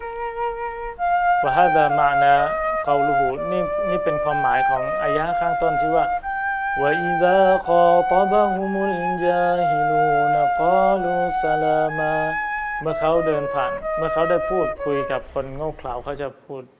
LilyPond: \new Staff \with { instrumentName = "flute" } { \time 4/4 \tempo 4 = 126 ais'2 f''4 g''4 | f''4 dis''4 f''4 d''4~ | d''4 g''4 dis''4 f''4~ | f''4 g''2. |
fis''2 gis''2 | f''2. fis''4~ | fis''4 gis''2 e''8 dis''8 | cis''4 dis''2 cis''4 | }